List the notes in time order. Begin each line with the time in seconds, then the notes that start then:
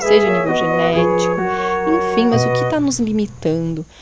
0.00 G#3 G#4 B4 E5
0.24 A#3 C#5
0.45 B3 F#4 D#5
0.71 B4
0.93 F3 G#4 C#5
1.37 F#3 F#4 A#4
2.30 B2 B4 D#5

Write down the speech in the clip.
seja nível genético, enfim, mas o que está nos limitando,